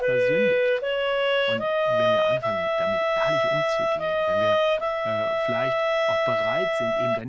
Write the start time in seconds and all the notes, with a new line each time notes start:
0.00 B4
0.81 C#5
1.59 D#5
2.41 E5
3.99 D#5
4.79 E5